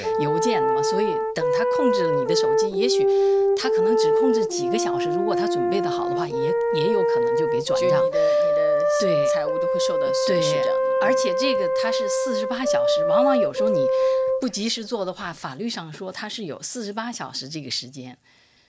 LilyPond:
\new Staff \with { instrumentName = "horn" } { \time 4/4 \tempo 4 = 133 a'2. b'4~ | b'4 a'4 g'2 | a'2 f'2~ | f'2 ais'2~ |
ais'4 c''4 d''2~ | d''4 c''2.~ | c''1 | d''2 c''2 | }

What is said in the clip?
邮件的嘛，所以等他控制了你的手机，也许。他可能只控制几个小时，如果他准备的好的话，也也有可能就给转账你。的你的对财务就会受到损失对，这样的。而且这个它是四十八小时，往往有时候你不及时做的话，法律上说它是有四十八小时这个时间，